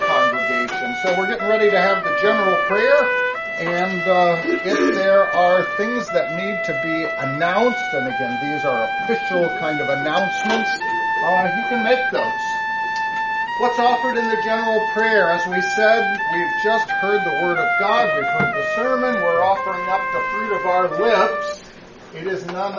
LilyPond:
\new Staff \with { instrumentName = "trumpet" } { \time 4/4 \tempo 4 = 89 d''8 e''8 fis''4 e''4 d''4 | b'4 e''2 d''4~ | d''4 e''2 fis''4 | g''2 fis''4 g''4 |
a''4 g''4 a''2 | ais''4 a''2 g''4 | a''4 g''4 f''8 dis''8 f''8 dis''8 | d''4 c''2 d''4 | }